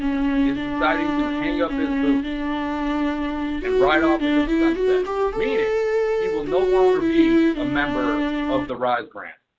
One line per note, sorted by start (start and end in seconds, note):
0.00 0.55 C#4
0.55 1.67 D4
1.68 2.23 C#4
2.23 3.62 D4
3.62 3.90 F#4
3.92 4.19 E4
4.19 4.47 D4
4.47 4.75 E4
4.75 5.03 F#4
5.05 5.32 G4
5.32 6.44 A4
6.46 7.00 F#4
7.00 7.55 E4
7.55 8.67 D4